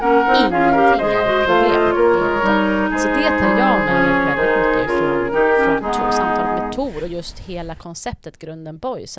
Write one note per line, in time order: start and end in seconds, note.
0.00 0.25 A#3
0.00 0.25 C#4
0.00 0.49 A#4
0.00 0.48 F#5
0.27 0.50 C4
0.27 0.51 D#4
0.50 0.97 C#4
0.50 0.74 F4
0.50 0.72 G#4
0.50 0.98 F5
0.72 0.98 G4
0.72 0.96 A#4
0.97 1.46 G#3
0.97 1.23 G#4
0.97 1.94 C5
0.97 1.46 D#5
1.25 1.45 F#4
1.45 1.95 A3
1.45 2.41 F4
1.45 1.69 F5
1.69 1.92 D#5
1.92 2.18 A#3
1.92 2.90 A#4
1.92 2.88 C#5
2.18 2.42 G#3
2.41 2.90 G3
2.41 3.87 D#4
2.90 3.39 G#3
2.90 5.32 G#4
2.90 3.88 C5
3.40 3.86 G3
3.86 4.34 F3
3.86 4.36 C#4
3.86 4.36 C#5
4.36 4.84 D#3
4.36 4.85 D#4
4.36 4.84 C5
4.85 5.33 C#3
4.85 5.30 F4
4.85 5.79 A#4
5.30 5.80 D#3
5.30 5.54 D#4
5.30 5.81 G4
5.56 5.80 C#4
5.79 6.77 G#3
5.79 6.81 B3
5.79 6.78 D#4
5.79 6.76 G#4